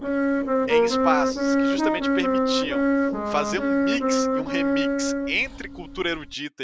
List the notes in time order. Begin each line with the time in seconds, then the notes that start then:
0.00 C#4
0.45 C4
0.68 A#3
0.88 C4
1.35 C#4
1.77 D#4
1.99 C#4
2.21 C4
2.69 C#4
3.11 G#3
3.56 C#4
3.99 C4
4.45 C#4